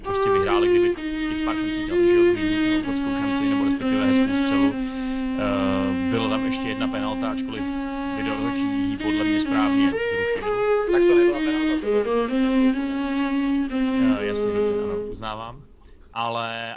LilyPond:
\new Staff \with { instrumentName = "viola" } { \time 4/4 \tempo 4 = 127 g'4 f'4 dis'2 | f'4 dis'4 cis'2 | c'4 cis'4 c'2~ | c'1 |
cis'2. dis'4 | cis'4 ais'4 gis'4 f'4 | dis'4 gis8 ais8 c'4 cis'4~ | cis'4 c'4 gis2 | }